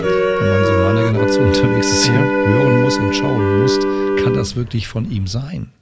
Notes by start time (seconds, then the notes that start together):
0.00 F#3 F#4 A#4 C#5
0.59 E4
1.11 G3 D4 B4
3.36 G4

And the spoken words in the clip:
wenn man so in meiner Generation unterwegs ist, ja. hören muss und schauen muss, kann das wirklich von ihm sein.